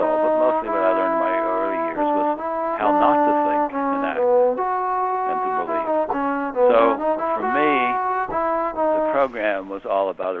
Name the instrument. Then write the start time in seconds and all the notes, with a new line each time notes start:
trombone
0.00 D#4
0.64 E4
1.94 D4
2.37 E4
2.83 D4
3.70 C#4
4.13 B3
4.57 F#4
5.66 E4
5.85 D#4
6.12 C#4
6.53 B3
6.78 C#4
6.98 D#4
7.18 E4
7.41 F#4
8.31 E4
8.75 D#4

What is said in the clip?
all, but mostly what I learned in my early years was how not to think and act and to believe. So for me, the program was all about